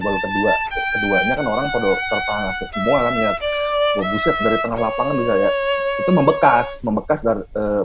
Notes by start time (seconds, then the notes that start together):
0.00 A5
0.70 G5
1.37 F#5
2.72 E5
3.40 D5
4.01 E5
4.77 C#5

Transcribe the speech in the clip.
gol kedua keduanya kan orang pada terperangah semua kan lihat Wah, buset dari tengah lapangan bisa ya. Itu membekas, membekas dari uh,